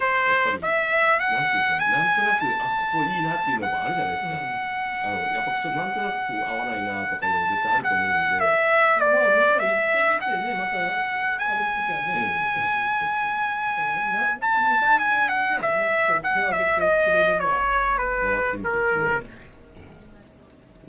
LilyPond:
\new Staff \with { instrumentName = "trumpet" } { \time 4/4 \tempo 4 = 100 c''4 e''4 fis''4 gis''4 | a''2 fis''2~ | fis''1 | a''4 fis''4 e''4 d''4 |
e''4 fis''2 gis''4~ | gis''1 | a''4 gis''8 fis''8 e''4 fis''8 e''8 | dis''4 cis''4 b'4 ais'4 | }